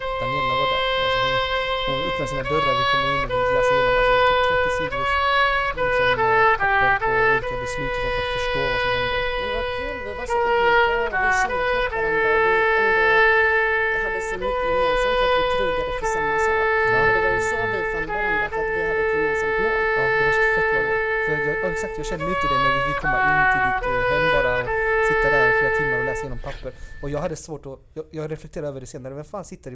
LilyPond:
\new Staff \with { instrumentName = "oboe" } { \time 4/4 \tempo 4 = 73 c''2. cis''4 | b'2 cis''4 b'8 a'8 | g'8 a'8 b'2.~ | b'8 ais'4 fis'8 b'8 a'4.~ |
a'4. b'2 a'8~ | a'2 gis'8 a'4.~ | a'2. cis''4 | fis'4 b'4 a'2 | }